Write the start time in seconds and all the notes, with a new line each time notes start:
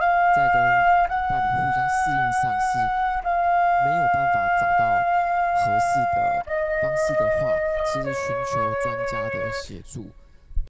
0.00 F5
1.08 F#5
3.23 F5
6.45 D#5
8.04 C#5